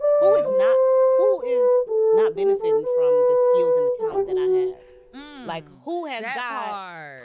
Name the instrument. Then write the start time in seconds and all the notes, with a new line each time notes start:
horn
0.00 D5
0.44 C5
1.39 B4
1.87 A4
2.35 G4
2.59 A4
2.82 B4
3.99 A4
4.13 G4
4.28 F#4